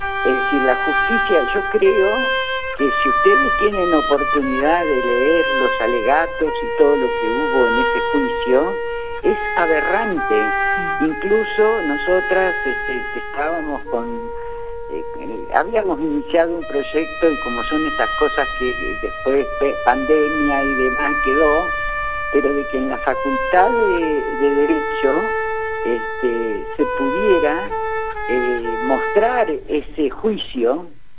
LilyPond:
\new Staff \with { instrumentName = "oboe" } { \time 4/4 \tempo 4 = 65 g'2 c''4 d''4 | dis''8 d''16 cis''16 c''2 ais'4~ | ais'2 gis'4 g'4 | gis'2. ais'4~ |
ais'2 dis''2~ | dis''4 d''2.~ | d''4 c''8 ais'8 a'2~ | a'4 b'4 a'8 gis'8 a'4 | }